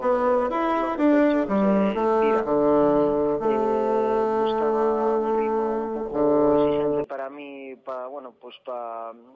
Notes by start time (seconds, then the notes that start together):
0.01 B3
0.50 E4
0.97 D4
1.48 G3
1.94 A3
2.44 D3
3.39 A3
6.13 D3